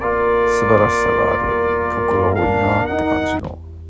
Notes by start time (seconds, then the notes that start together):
0.00 A#3 F4 A#4 D5
2.35 D4 F5
2.86 D#4 F#5